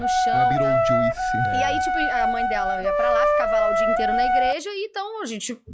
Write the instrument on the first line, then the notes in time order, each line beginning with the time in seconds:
flute
0.00 F#5
0.56 E5
1.15 F#5
2.84 D5
3.40 E5
3.96 F#5